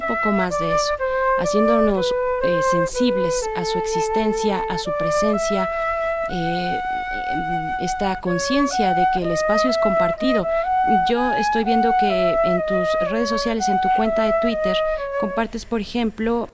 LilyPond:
\new Staff \with { instrumentName = "flute" } { \time 4/4 \tempo 4 = 124 e''4 d''4 c''4 d''4 | b'4 c''4 b'4 a'4~ | a'2 d''4 e''4~ | e''4 fis''2.~ |
fis''4 cis''4 fis''4 dis''4 | e''4 dis''8 e''8 fis''4 gis''4 | fis''4 e''4 dis''4 cis''4 | fis''4 e''4 dis''4 cis''4 | }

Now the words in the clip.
poco más de eso? Haciéndonos eh, sensibles a su existencia, a su presencia, eh, em, esta conciencia de que el espacio es compartido. Yo estoy viendo que en tus redes sociales, en tu cuenta de Twitter, compartes, por ejemplo,